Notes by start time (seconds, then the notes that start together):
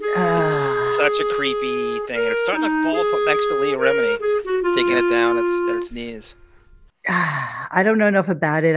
0.00 G#4
2.13 A#4
2.52 D#4
2.93 G#4
3.77 A#4
4.19 G#4
4.44 F#4
4.62 F4